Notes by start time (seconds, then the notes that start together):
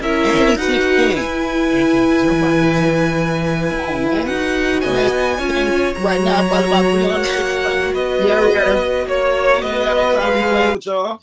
0.00 C#4 E4 A#4 E5
0.55 D#4 F#4 B4 F#5
1.13 E4 G#5
2.29 E3
3.70 E4
4.25 D#4 F#4 F#5
4.81 B3 D#5 G#5
5.37 C#4 F4 C#5
5.94 F#3 F#4 A#5
7.09 A#3 F#5
7.93 B3 B4 D#5
9.06 A#3 C#5
9.61 B3 B4 D#5
10.20 G#3 G#4 F5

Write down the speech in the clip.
And he's six ten. and can jump out the gym. Come on, man. That Bruh. man's 10 right now, probably about 300. Yeah, Retta. he ain't got no time to be playing with y'all.